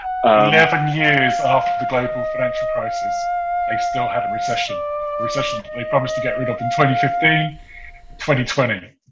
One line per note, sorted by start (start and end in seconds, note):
0.00 0.94 F#5
0.97 1.90 F5
1.90 2.80 D#5
2.80 4.67 F5
4.67 5.61 D5
5.63 6.57 D#5
6.57 7.50 F5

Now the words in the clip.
Um, 11 years after the global financial crisis, they still had a recession. A recession that they promised to get rid of in 2015, 2020.